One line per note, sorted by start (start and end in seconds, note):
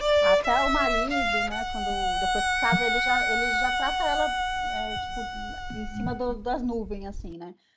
0.00 0.42 D5
0.44 1.07 E5
1.10 1.50 F5
1.50 6.33 F#5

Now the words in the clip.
Até o marido, né, quando depois que casa, ele já, ele já trata ela é, tipo em cima do, das nuvens, assim, né?